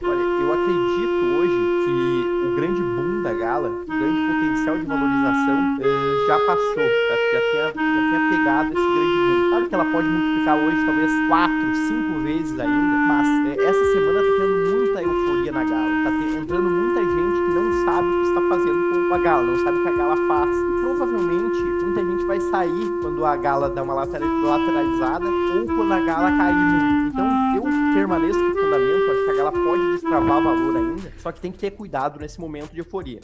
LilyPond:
\new Staff \with { instrumentName = "clarinet" } { \time 4/4 \tempo 4 = 62 f'1 | dis'4 cis'4 gis'4 ais'4 | dis'4 f'4 dis'2~ | dis'4 d'4 g'4. f'8 |
dis'4 f'2.~ | f'1~ | f'4 e'4 f'8 e'8 d'4 | c'8 d'8 e'16 f'16 g'4 f'8 e'4 | }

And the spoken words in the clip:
Olha, eu acredito hoje que o grande boom da Gala, o grande potencial de valorização uh, já passou, já, já, tinha, já tinha pegado esse grande boom. Claro que ela pode multiplicar hoje talvez quatro, cinco vezes ainda. Mas é, essa semana tá tendo muita euforia na gala. Tá te, entrando muita gente que não sabe o que está fazendo com a gala, não sabe o que a gala faz. E provavelmente muita gente vai sair quando a gala dá uma lateralizada ou quando a gala cair muito. Então eu permaneço com o fundamento, acho que a gala pode destravar valor ainda, só que tem que ter cuidado nesse momento de euforia.